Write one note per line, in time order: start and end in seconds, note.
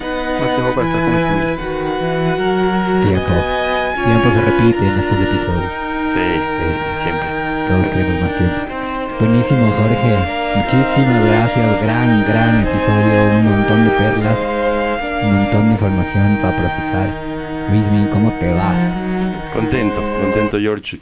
0.00 0.77 B3
0.00 0.79 D#4
0.00 2.38 B4
0.00 0.76 F#5
0.77 1.56 E3
0.77 1.58 E4
0.77 1.56 G#5
1.57 1.99 D#3
1.57 3.95 F#4
1.57 3.14 F#5
2.00 2.37 E3
2.37 3.15 F#3
2.37 3.14 A#4
3.14 3.94 B3
3.14 3.93 D#5
3.14 4.71 G#5
3.95 4.74 C#4
3.95 5.52 F4
3.95 4.35 C#5
4.35 4.71 B4
4.71 5.50 D4
4.71 8.65 A#4
4.71 5.50 A#5
5.50 6.29 D#4
5.50 10.23 D#4
5.50 9.48 G5
6.34 7.91 D#3
7.91 8.26 D#4
8.26 8.66 D4
8.68 9.09 C4
8.68 10.26 C5
9.10 9.49 A#3
9.48 10.23 G#3
9.48 11.84 F5
10.23 10.62 A#3
10.23 10.63 D4
10.23 12.62 A#4
10.66 11.03 C4
10.66 11.05 D#4
11.03 11.42 D4
11.03 11.45 F4
11.43 11.82 A#3
11.43 11.84 D4
11.84 15.00 D#4
11.84 12.23 D#4
11.84 12.63 G5
12.23 12.63 D4
12.62 13.40 C4
12.62 13.41 C5
12.62 13.42 G#5
13.40 14.19 A#3
13.40 14.22 G4
13.40 14.21 G5
14.21 14.98 G#3
14.21 15.00 C5
14.21 15.78 F5
14.98 15.77 A#3
14.98 15.79 D4
14.98 19.73 A#4
15.78 18.53 D#3
15.78 20.51 D#4
15.78 17.36 G5
17.36 20.51 F#5
18.53 18.93 F3
18.94 19.33 F#3
19.35 19.74 D#3
19.73 20.51 G#3
19.73 20.51 C5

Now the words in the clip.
más tiempo para estar con mi familia. Tiempo. Tiempo se repite en estos episodios. Sí, Sí. sí, siempre. Todos queremos más tiempo. Buenísimo, Jorge. Muchísimas gracias. Gran, gran episodio. Un montón de perlas. Un montón de información para procesar. Luismi, ¿cómo te vas? Contento, contento George.